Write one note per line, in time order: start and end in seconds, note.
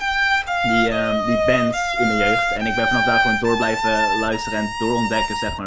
0.00 0.43 G5
0.47 0.90 F5
0.91 1.73 D#5
1.73 2.58 F5
2.59 3.44 G5
3.44 4.29 A5
4.32 5.59 A#5